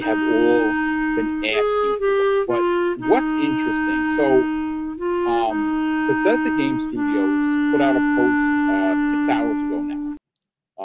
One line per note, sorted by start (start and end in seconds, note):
0.00 1.48 D#4
1.49 1.98 G#4
1.98 2.46 G4
2.46 2.95 F4
2.99 4.97 D#4
4.97 5.46 F4
5.46 6.93 D#4
6.93 10.15 D4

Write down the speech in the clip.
have all been asking for. But what's interesting, so um, Bethesda Game Studios put out a post uh, six hours ago now.